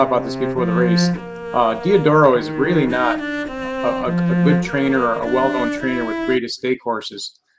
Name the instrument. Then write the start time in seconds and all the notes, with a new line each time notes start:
cello
0.00 C3
0.56 F3
1.16 A#3
2.34 D#3
2.90 D#4
3.19 D4
3.47 C4
4.06 F3
4.64 A#3
5.24 D4
5.80 E4